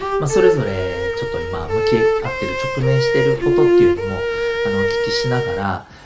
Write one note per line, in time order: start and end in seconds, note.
0.00 0.28 G4
0.29 0.57 A4
0.57 1.69 A#4
1.69 2.24 A4
2.24 2.81 C5
2.82 3.39 A#4
3.40 3.97 F4
3.97 5.63 A#4